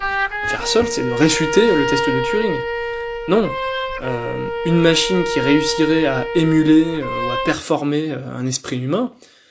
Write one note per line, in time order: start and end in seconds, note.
0.00 0.28 G4
0.30 0.58 G#4
0.59 3.43 A#4
3.43 4.00 C5
4.03 7.01 A#4
7.01 7.55 C5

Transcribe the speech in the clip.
faire seul, c'est de réfuter le test de Turing. Non, une machine qui réussirait à émuler ou à performer un esprit humain,